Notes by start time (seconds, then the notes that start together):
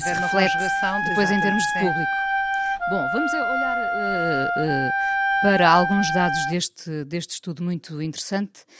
0.00 G5
0.90 G#5
1.84 G5
2.79 F5
4.66 G5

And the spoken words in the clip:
se reflete depois em termos de público. Bom, vamos olhar uh, uh, para alguns dados deste, deste estudo muito interessante.